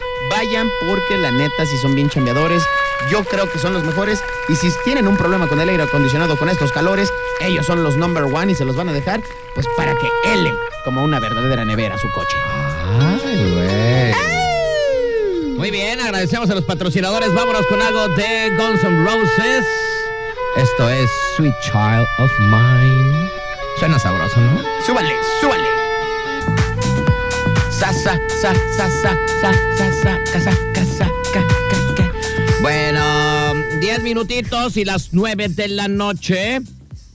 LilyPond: \new Staff \with { instrumentName = "oboe" } { \time 4/4 \tempo 4 = 56 b'2 cis''4 b'4~ | b'1~ | b'4 ais'4 dis''4 cis''4 | ais'1 |
b'4 a'2 b'8 cis''8 | d''2 cis''4 a'4~ | a'4 b'4 a'2~ | a'4 b'4 a'2 | }